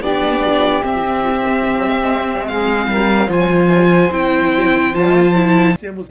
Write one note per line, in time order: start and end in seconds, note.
0.00 0.82 B3
0.00 0.81 D4
0.00 2.47 G4
0.00 0.84 D5
0.81 3.28 C4
0.81 2.48 C4
0.81 2.47 E5
2.47 2.86 G#3
2.47 2.88 G#4
2.47 3.29 F5
2.86 3.27 G3
2.86 3.28 A#4
3.28 4.10 F3
3.28 4.10 F4
3.28 5.75 C5
3.28 4.13 G#5
4.11 4.93 C4
4.11 4.93 E4
4.11 4.94 G5
4.93 5.76 F3
4.93 5.34 F4
4.93 5.76 A5
5.34 5.75 E4